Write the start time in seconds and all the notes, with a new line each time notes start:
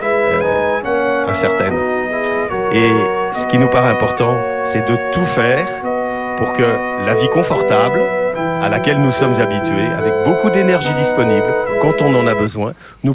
0.00 G#3 E4 B4 E5
0.40 D#4 G#5
0.81 A#3 C#4 C#5 F#5
1.28 A#4 E5
1.66 B3 D#4 F#4 D#5
2.09 E4 G#4
2.49 F#3 F#4 A#4 C#5
3.34 B3 B4 D#5
4.16 A#3 C#5
5.82 B3 B4 D#5
7.08 A3
7.50 G3 B3 E5
7.93 F#3
8.33 E3 E4 G5
8.73 F#3
9.16 G3
9.60 E3
9.97 A3 C5 F#5
10.82 B3 D#4 B4
11.24 A3
11.66 G#3 E4 E5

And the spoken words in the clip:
euh, euh, incertaine. Et ce qui nous paraît important, c'est de tout faire pour que la vie confortable, à laquelle nous sommes habitués, avec beaucoup d'énergie disponible, quand on en a besoin, nous